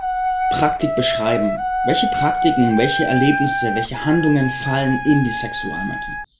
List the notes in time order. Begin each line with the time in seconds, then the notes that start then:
0.00 F#5
0.79 E5
1.57 F#5
2.70 G5
3.92 G#5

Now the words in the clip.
Praktik beschreiben? Welche Praktiken, welche Erlebnisse, welche Handlungen fallen in die Sexualmagie?